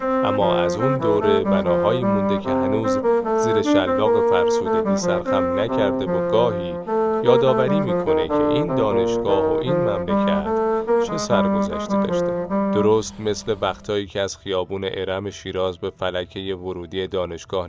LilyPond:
\new Staff \with { instrumentName = "bassoon" } { \time 4/4 \tempo 4 = 149 c'4 f4 c'8 e8 a8 g8 | f4 g4 c4 c'8 ais8 | a4 d'8 c'8 ais4. a8 | g8 f8 c'4 c4 f4~ |
f4 a4 ais8 a8 g8 f8 | dis8 d4 c8 ais,4 dis4 | f4 g4 a4 ais8 gis8 | g4 gis8 g8 f4 g4 | }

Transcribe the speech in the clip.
اما از اون دوره بناهایی مونده که هنوز زیر شلاق فرسودگی سرخم نکرده و گاهی یادآوری می‌کنه که این دانشگاه و این مملکت چه سرگذشتی داشته درست مثل وقتایی که از خیابون ارم شیراز به فلکه ورودی دانشگاه